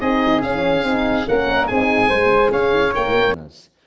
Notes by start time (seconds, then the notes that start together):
0.00 C4 D#4 G#4 D#5
0.41 C#4 F5
0.83 C4 D#4
1.25 A#3 C#4 A#4 F#5
1.67 C4 D#4 G#4 G#5
2.09 G#3 G#4 C5
2.51 C#4 C#5 F5
2.94 A#3 A#4 G5